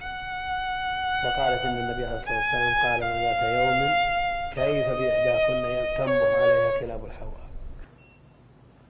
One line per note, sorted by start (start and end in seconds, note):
0.00 2.25 F#5
2.25 3.01 G#5
3.01 4.53 F5
4.56 6.06 D#5
6.06 6.82 C#5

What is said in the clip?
فقالت إن النبي عليه الصلاة والسلام قال ذات يوم كيف بإحداكن تنبح عليها كلاب الحوأب